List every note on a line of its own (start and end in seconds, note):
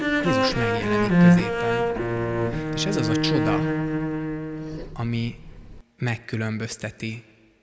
0.00 0.24 D4
0.24 0.52 C4
0.52 0.81 A#3
0.82 1.10 G#3
1.10 1.38 F3
1.39 1.96 A#3
1.97 2.52 A#2
2.52 4.78 D#3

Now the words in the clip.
Jézus megjelenik középen. És ez az a csoda, ami megkülönbözteti